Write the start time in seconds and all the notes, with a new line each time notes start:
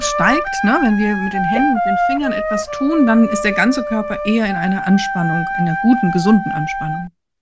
0.00 D5
0.44 G5
0.88 G#5
1.33 G5
1.74 F5
2.21 D#5
2.66 D5
4.43 G5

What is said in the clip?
steigt, ne? Wenn wir mit den Händen, mit den Fingern etwas tun, dann ist der ganze Körper eher in einer Anspannung, in einer guten, gesunden Anspannung.